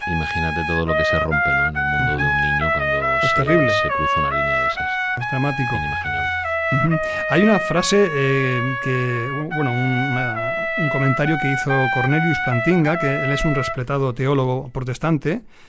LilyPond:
\new Staff \with { instrumentName = "trumpet" } { \time 4/4 \tempo 4 = 139 gis''2 dis''4 f''4 | fis''4 gis''4 e''8 dis''8 e''4 | dis''4 cis''4 e''4 fis''4 | gis''2 fis''4 e''4 |
dis''2 cis''2~ | cis''2 fis''2 | e''2 fis''4 g''4 | fis''4 e''8 fis''16 g''16 e''2 | }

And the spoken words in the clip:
Imagínate todo lo que se rompe ¿no? en el mundo de un niño cuando se, se, cruza una línea de esas. Es dramático. Inimaginable. Hay una frase eh, que, bueno, un comentario que hizo Cornelius Plantinga, que él es un respetado teólogo protestante,